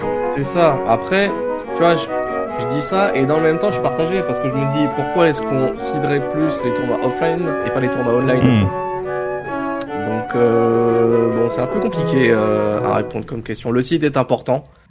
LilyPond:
<<
  \new Staff \with { instrumentName = "flute" } { \time 4/4 \tempo 4 = 146 gis'4 ais'2 b'4 | cis''4 dis''4 e''2 | dis''2 d''4 e''4 | fis''4 e''4 fis''4 d''4 |
b'4 fis''4 gis''2~ | gis''4 a''4 gis''2 | fis''2. dis''4 | e''4 dis''8 cis''4. b'4 | }
  \new Staff \with { instrumentName = "saxophone" } { \time 4/4 dis'8 f'8 fis'2 e'8 dis'8 | cis'4 fis'4 gis'4 fis'4~ | fis'2. a'4~ | a'4. g'8 fis'2 |
b'4. a'8 d''4 cis''4~ | cis''2 d''4 cis''4 | a'8 b'8 cis''2 b'4~ | b'2~ b'8 ais'8 fis'4 | }
  \new Staff \with { instrumentName = "horn" } { \time 4/4 b4 cis'2 b4 | fis'8 e'8 dis'8 cis'8 b4 cis'4 | b2. cis'4 | d'4 e'4 cis'4 d'8 e'8 |
fis'1 | f'4 fis'2 e'4 | d'4 cis'4 fis'2 | e'8 fis'8 gis'4 fis'8. e'16 dis'4 | }
  \new Staff \with { instrumentName = "double bass" } { \time 4/4 gis4 fis2 gis4 | ais4 b8 ais8 gis4 ais4 | b4 b,4 b4 a4 | d'4 a4 ais4 b8 cis'8 |
d'2 cis'8 b8 cis'4 | cis4 fis4 b4 cis'4 | d'4 ais4 gis8 ais8 b8 ais8 | gis8 fis8 e4 fis4 b,4 | }
>>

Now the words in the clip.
C'est ça. Après, tu vois, je, je dis ça et dans le même temps, je suis partagé parce que je me dis pourquoi est-ce qu'on ciderait plus les tournois offline et pas les tournois online? Hmm. Donc, euh, bon, c'est un peu compliqué euh, à répondre comme question. Le seed est important.